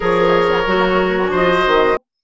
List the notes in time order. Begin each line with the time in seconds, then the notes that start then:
0.00 F3 G#4 A#4 C#5
0.66 F#3 F#4
1.31 F3 C5 D#5
1.67 D#3